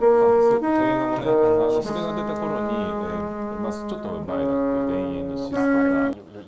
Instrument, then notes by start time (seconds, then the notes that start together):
bassoon
0.00 A#3
0.60 D#4
1.23 D#3
1.83 G#3
4.26 C#3
5.50 C#4